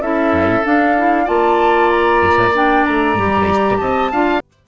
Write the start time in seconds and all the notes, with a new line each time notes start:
0.00 C#4 E4 A4 E5
0.63 D4 F5
0.97 E4
1.24 A#3 F4 D5 A5
1.89 A#5
2.53 D4 G5
2.84 A3 A#5
3.16 G3 G4
3.77 C4 D#5 A5
4.11 D4 F4 F5